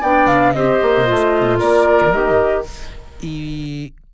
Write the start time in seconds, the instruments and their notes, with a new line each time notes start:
0.00 bassoon B3, clarinet D4, oboe D5, flute G5
0.27 flute F5
0.52 bassoon C4, clarinet G4, oboe C5, flute D#5
0.82 bassoon A#3
1.04 bassoon A3, clarinet F4
1.58 bassoon A#3, oboe A#4, flute D5
2.11 bassoon D#3, clarinet G4, flute D#5